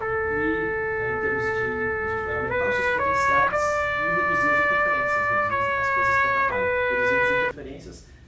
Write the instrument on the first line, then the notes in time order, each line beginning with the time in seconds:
trumpet
0.00 A4
2.50 B4
2.98 C#5
3.51 D5
5.50 C#5
6.50 B4